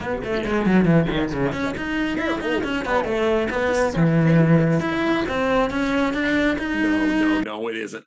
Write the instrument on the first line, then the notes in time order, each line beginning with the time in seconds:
cello
0.00 B3
0.23 A3
0.44 G#3
0.66 F#3
0.85 E3
1.10 D#3
1.32 C#3
1.52 C#4
1.77 D#4
2.18 E4
2.40 D#4
2.63 C#4
2.85 B3
3.04 A3
3.50 B3
3.95 E3
4.80 E4
5.28 C4
5.70 C#4
6.13 D4
6.58 D#4